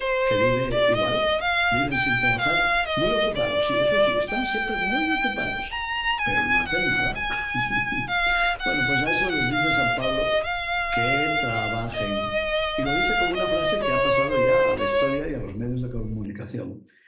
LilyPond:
\new Staff \with { instrumentName = "violin" } { \time 4/4 \tempo 4 = 126 c''4. d''8 dis''4 f''4 | g''4 f''4 dis''4 d''4~ | d''4 g''2. | ais''4 gis''4 fis''4 gis''4~ |
gis''4 f''4 fis''4 gis''8 fis''8 | f''4 dis''4 f''2~ | f''4 dis''2 f''4 | dis''4 cis''4 c''4 cis''4 | }